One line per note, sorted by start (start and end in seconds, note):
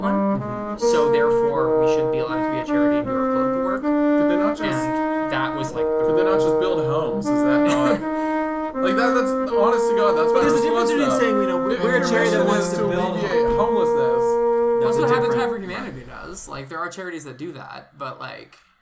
0.00 0.38 G3
0.38 0.76 G#3
0.79 1.53 A#3
1.53 2.27 D#3
2.27 2.65 D#4
2.67 3.04 D4
3.04 3.80 C4
3.80 4.56 D4
4.57 5.71 D#4
5.73 7.23 D#3
7.23 7.99 D4
7.99 8.73 D#4
8.73 9.49 C4
9.49 10.99 A#3
10.99 11.75 C4
11.75 13.27 F3
13.30 15.58 A#3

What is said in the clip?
one. Mm-hmm. So therefore, we should be allowed to be a charity and do our political work. could they not just And that was like the could they not just build homes? Is that not like that? That's honest to God. That's But my there's a difference response, between though. saying, you know, If- we're if a your charity that wants is to build. alleviate homelessness. That's That's a what different- Habitat for Humanity does. Like, there are charities that do that, but like,